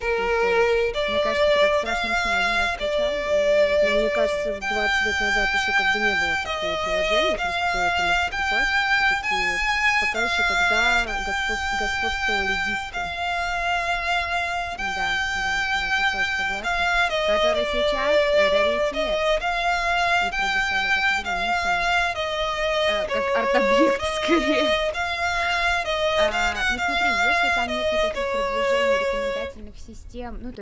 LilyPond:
\new Staff \with { instrumentName = "violin" } { \time 4/4 \tempo 4 = 65 ais'4 d''4 f''4 d''4~ | d''4 g''2 dis''4 | f''4 g''4 gis''4 f''4 | g''2 f''2 |
g''2 f''8 dis''8 d''4~ | d''8 dis''8 f''4 g''4 f''4 | dis''4 cis''4 dis''4 f''4 | dis''8 f''16 fis''16 f''4 dis''8 cis''4. | }